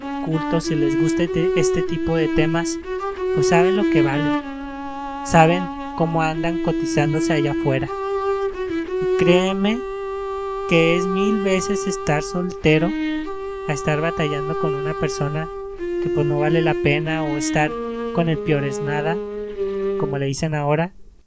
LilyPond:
\new Staff \with { instrumentName = "viola" } { \time 4/4 \tempo 4 = 95 cis'8 d'8 e'4 fis'4 e'4~ | e'8 fis'16 g'16 fis'4 e'8 d'8 cis'4~ | cis'2 e'2~ | e'8 g'4 fis'16 e'16 fis'4 g'4~ |
g'1 | dis'4 g'2.~ | g'4 f'2 dis'4 | ais4 gis2 g4 | }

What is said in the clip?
cultos y les gusta este, este tipo de temas, pues saben lo que valen. Saben cómo andan cotizándose allá afuera. Y créeme que es mil veces estar soltero a estar batallando con una persona que pues no vale la pena o estar con el peor es nada, como le dicen ahora,